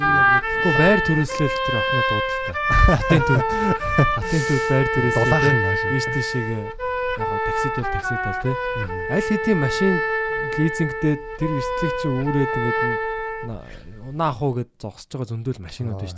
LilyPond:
\new Staff \with { instrumentName = "oboe" } { \time 4/4 \tempo 4 = 142 g'4 a'2 c''4~ | c''2 d''4 c''8 ais'8 | a'4 d''4 a'2~ | a'1 |
b'4 a'4. g'8 fis'4 | b'4 a'2.~ | a'2. b'4~ | b'4 a'2. | }